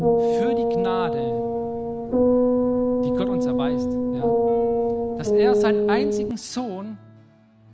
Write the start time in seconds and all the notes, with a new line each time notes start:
0.00 A#3
2.11 B3
4.21 A#3
5.23 G#3